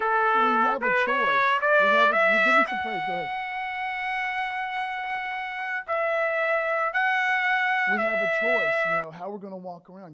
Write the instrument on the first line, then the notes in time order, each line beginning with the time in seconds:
trumpet
0.00 A4
0.81 B4
1.06 C#5
1.61 D5
2.12 E5
2.67 F#5
5.87 E5
6.93 F#5
7.97 E5